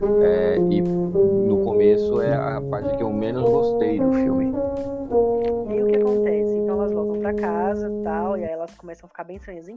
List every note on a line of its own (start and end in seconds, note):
0.01 0.55 G#3
0.55 1.12 F3
1.13 1.69 G3
1.69 2.25 G#3
2.25 2.81 C#3
2.81 3.38 C#4
3.40 3.97 A#3
3.98 4.53 C4
4.53 5.09 C#4
5.10 5.65 A#3
5.65 8.48 G#3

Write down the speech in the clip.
é, e no começo é a parte que eu menos gostei do filme. E aí o que acontece? Então elas voltam para casa tal, e aí elas começam a ficar bem estranhas em